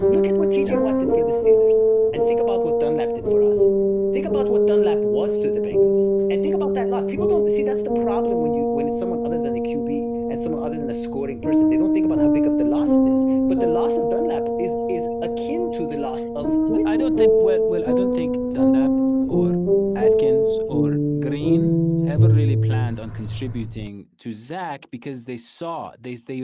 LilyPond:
\new Staff \with { instrumentName = "tuba" } { \time 4/4 \tempo 4 = 84 g4 c'8 ais8 a4 ais4~ | ais8 gis8 g4 gis2 | g2 gis4 ais4~ | ais1 |
dis'4 d'4 c'4 ais4~ | ais2. dis'4 | a4 b4 c'4 f8 g8 | a4 d4 e4 a,4 | }